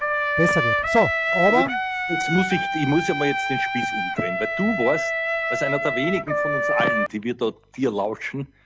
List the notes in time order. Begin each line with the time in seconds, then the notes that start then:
0.00 D5
0.83 E5
1.68 F#5
2.50 G5
4.16 E5
6.27 D5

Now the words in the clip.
besser wird. So, aber. Jetzt muss ich, ich muss ja mal jetzt den Spieß umdrehen, weil du warst als einer der wenigen von uns allen, die wir dort dir lauschen,